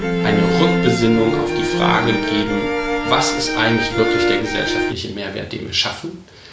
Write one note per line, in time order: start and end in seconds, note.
0.00 1.00 F3
0.00 0.98 C4
0.00 0.98 A4
0.00 1.47 F5
1.00 1.48 D3
1.00 1.96 F4
1.00 4.92 A#4
1.47 1.72 D#3
1.47 2.45 G5
1.72 1.96 F3
1.96 2.21 G3
1.96 2.45 D#4
2.21 2.46 A3
2.45 3.44 A#3
2.45 3.44 D4
2.45 3.44 F5
3.44 3.92 D#4
3.44 3.94 D#4
3.44 3.91 G5
3.91 4.43 D4
3.91 4.41 F4
3.91 4.40 F5
4.43 4.92 D#4
4.43 4.66 D#4
4.43 4.92 G5
4.66 4.91 F4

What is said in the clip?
eine Rückbesinnung auf die Frage geben, was ist eigentlich wirklich der gesellschaftliche Mehrwert, den wir schaffen,